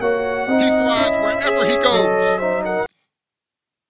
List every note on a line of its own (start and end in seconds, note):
0.00 0.46 A#3
0.00 0.50 F#4
0.00 0.47 C#5
0.00 0.95 F#5
0.46 0.94 C4
0.46 0.95 D#4
0.46 1.43 D#5
0.95 1.90 C#4
0.95 1.43 E4
0.95 1.90 E5
1.44 1.91 G#4
1.44 2.38 C#5
1.90 2.85 F#3
1.90 2.39 A4
1.90 2.38 D#5
2.38 2.86 D#4
2.38 2.62 C5
2.38 2.62 E5
2.65 2.86 A#4
2.65 2.86 F#5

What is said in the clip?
He thrives wherever he goes.